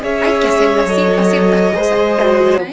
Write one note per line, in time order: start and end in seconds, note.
0.00 0.85 C#4
0.00 0.86 G#4
0.00 1.74 C#5
0.00 0.88 E5
0.85 1.72 F#3
0.85 1.73 A4
0.85 2.58 D#5
1.74 2.58 G#3
1.74 2.18 G#4
1.74 2.58 C5
2.20 2.58 F#4